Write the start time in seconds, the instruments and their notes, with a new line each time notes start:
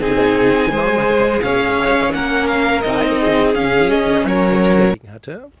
0.00 cello C4, viola D#4, violin G#4 G#5
0.70 cello G#3, viola G#4, violin C5
1.41 cello C#4, violin C#5 F5
2.10 cello A#3, viola C#4, violin A#4 F#5
2.47 violin F5
2.81 cello C4, viola D#4, violin D#5
3.20 violin G#4
3.54 cello C#4, viola C#4, violin F5
3.89 violin D#5
4.24 cello F#3, violin A#4 C#5